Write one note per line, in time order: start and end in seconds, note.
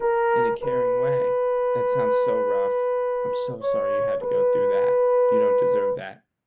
0.00 0.59 A#4
0.61 3.60 B4
3.60 4.20 C#5
4.21 6.00 B4